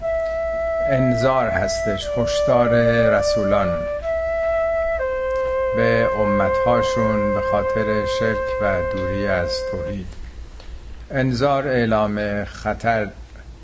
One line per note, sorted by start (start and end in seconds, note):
0.00 2.00 E5
2.00 4.00 D5
4.00 4.98 E5
4.98 9.98 C5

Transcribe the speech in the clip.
انذار هستش هشدار رسولان به امتهاشون به خاطر شرک و دوری از توحید. انذار اعلام خطر